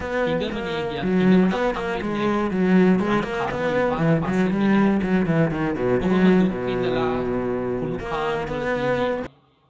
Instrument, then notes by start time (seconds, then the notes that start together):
cello
0.00 B3
0.51 A#3
1.01 F#3
1.51 B3
1.75 A#3
2.01 G#3
2.50 F#3
2.99 G#3
3.22 A#3
3.50 B3
3.97 E3
4.26 F#3
4.50 G3
5.02 F#3
5.26 E3
5.50 D#3
5.75 B2
6.00 F#3
6.49 B2
7.99 A#3
8.47 B3